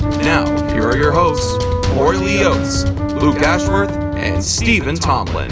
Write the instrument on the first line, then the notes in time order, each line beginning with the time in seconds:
bassoon
0.00 D4
0.99 B3
1.95 C#4
2.97 D4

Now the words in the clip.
Now, here are your hosts, Lori Lee Oates, Luke Ashworth, and Stephen Tomlin.